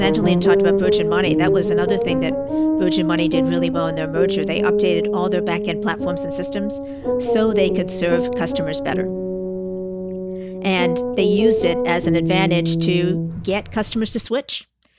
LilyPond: \new Staff \with { instrumentName = "tuba" } { \time 4/4 \tempo 4 = 145 dis8 f8 g4 gis4 dis8 g8 | gis8 ais8 c'8 cis'8 dis'2 | c'4 cis'4 g4 gis4~ | gis2~ gis8 cis'4.~ |
cis'4 b8 ais8 gis8 fis4 b8~ | b8 cis'4 fis2~ fis8~ | fis2 b4 gis8 a8 | b4 e2. | }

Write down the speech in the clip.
Angelina talked about Virgin Money, that was another thing that Virgin Money did really well in their merger. They updated all their backend platforms and systems so they could serve customers better. And they used it as an advantage to get customers to switch.